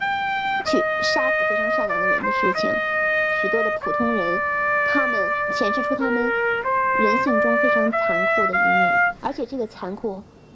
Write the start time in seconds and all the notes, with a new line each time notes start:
0.00 G5
0.65 D#5
1.88 D5
2.22 C5
2.54 D#5
3.81 D5
6.00 A#4
6.63 C5
7.26 D5
7.91 E5
8.52 F5